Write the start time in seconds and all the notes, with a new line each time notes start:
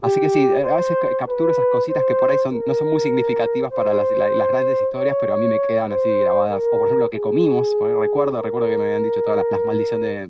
0.02 G4
0.62 C5
1.27 B4
1.88 C5
2.51 A#4
3.70 C5
4.93 C#5
5.87 C5
6.49 A#4
7.12 G#4
8.37 A#4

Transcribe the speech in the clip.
Así que sí, a veces capturo esas cositas que por ahí son, no son muy significativas para las, las grandes historias, pero a mí me quedan así grabadas. O por ejemplo, lo que comimos, recuerdo, recuerdo que me habían dicho todas las, maldiciones